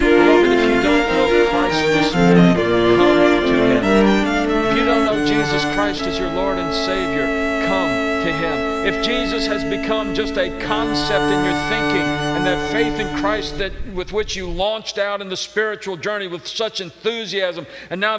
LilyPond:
<<
  \new Staff \with { instrumentName = "violin" } { \time 4/4 \tempo 4 = 141 ais'4 f''2. | g''4 f''8 dis''8 d''2~ | d''4 e''8 g''8 f''8 e''4. | fis''2 e''2~ |
e''1~ | e''1~ | e''4 fis''2.~ | fis''1 | }
  \new Staff \with { instrumentName = "violin" } { \time 4/4 f'2 ais'2~ | ais'4 a'4 f'2~ | f'4 ais'4 a'2~ | a'1~ |
a'1~ | a'1~ | a'1~ | a'1 | }
  \new Staff \with { instrumentName = "viola" } { \time 4/4 d'4 c'4 d'8 dis'8 f'8 d'8 | dis'8 d'8 c'4 ais4 d'4 | c'4 d'2 cis'4 | d'2 cis'2~ |
cis'1~ | cis'1~ | cis'4 d'2.~ | d'1 | }
  \new Staff \with { instrumentName = "cello" } { \time 4/4 ais4 a4 ais8 c'8 d'8 ais8 | dis4 f4 ais,4 ais4 | a4 g4 a2 | d2 a2~ |
a1~ | a1~ | a4 d2.~ | d1 | }
>>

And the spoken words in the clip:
Beloved, if you don't know Christ this morning, come to Him. If you don't know Jesus Christ as your Lord and Savior, come to Him. If Jesus has become just a concept in your thinking and that faith in Christ that, with which you launched out in the spiritual journey with such enthusiasm, and now